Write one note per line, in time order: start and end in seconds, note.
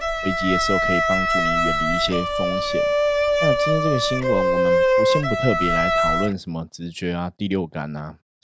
0.00 2.11 E5
2.11 4.22 D5
4.22 5.23 C5
5.23 6.28 E5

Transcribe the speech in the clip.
危机的时候，可以帮助你远离一些风险。那今天这个新闻，我们不先不特别来讨论什么直觉啊、第六感啊，